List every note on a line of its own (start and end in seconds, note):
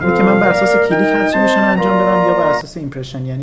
0.00 0.45 F3
0.00 0.42 C4
0.00 0.45 A4
0.00 0.88 F5
0.42 1.30 A#4
0.42 0.89 D5
0.48 0.88 A#3
0.88 1.32 D#4
0.88 1.76 D#5
0.88 1.32 G5
1.32 1.77 C4
1.32 1.77 C5
1.32 1.76 A5
1.76 2.61 A#3
1.76 2.61 F4
1.76 2.61 D5
1.76 2.61 A#5